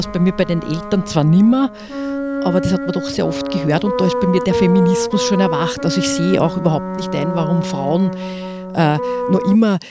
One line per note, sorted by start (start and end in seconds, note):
0.01 1.87 G#3
1.87 3.15 C#4
3.20 3.83 C#3
3.83 4.47 B3
4.48 5.09 A#3
5.09 5.73 B3
5.75 6.39 C#4
6.39 8.94 F#3
8.94 9.55 B3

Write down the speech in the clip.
es bei mir bei den Eltern zwar nimmer, aber das hat man doch sehr oft gehört und da ist bei mir der Feminismus schon erwacht. Also ich sehe auch überhaupt nicht ein, warum Frauen äh, noch immer,